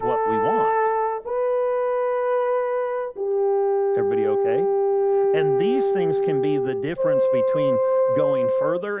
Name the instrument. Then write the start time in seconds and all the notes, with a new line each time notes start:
horn
0.00 A4
1.25 B4
3.16 G4
6.96 C5